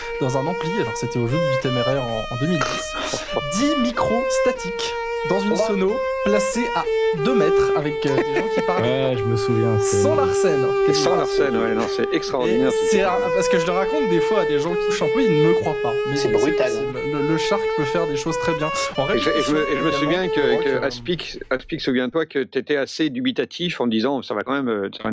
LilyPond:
\new Staff \with { instrumentName = "violin" } { \time 4/4 \tempo 4 = 92 ais'2 c''8 d''8 dis''4~ | dis''4 d''4 c''4 ais'4~ | ais'4 c''4 ais'8 a'8 g'4 | a'2 g'2~ |
g'2. a'4 | b'4 a'4. gis'8 a'4 | gis'2 a'2 | b'8 cis''8 d''4 cis''4 a'4 | }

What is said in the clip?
dans un ampli alors c'était au jeu du téméraire en, en 2010 10 micros statiques dans une sono placée à deux mètres avec euh, des gens qui parlent Ouais, je me souviens. sans Larsen. quasiment. Sans Larsen, ouais, non, c'est Et extraordinaire. c'est un- parce que je le raconte des fois à des gens qui touchent un peu, ils ne me croient pas. Mais C'est brutal. possible. Le, le Shark peut faire des choses très bien. En Et je, et je me, et je me souviens que, que euh, Aspic, Aspic, souviens-toi que tu étais assez dubitatif en disant ça va quand même, euh, ça va